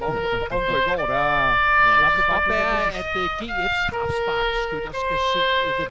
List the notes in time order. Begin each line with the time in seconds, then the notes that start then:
0.00 A#4
0.51 C5
0.97 D5
2.93 D#5
3.47 F5
3.92 A#4
4.93 C5